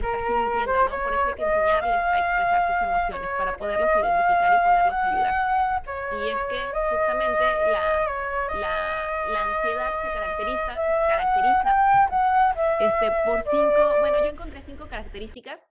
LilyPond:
\new Staff \with { instrumentName = "flute" } { \time 4/4 \tempo 4 = 134 ais'4. c''8 cis''4 dis''4 | f''2. cis''4 | dis''4 f''2 fis''4~ | fis''4 cis''2 dis''4~ |
dis''2 cis''4 dis''4~ | dis''1 | e''4 fis''4 g''4 fis''4 | e''2 d''2 | }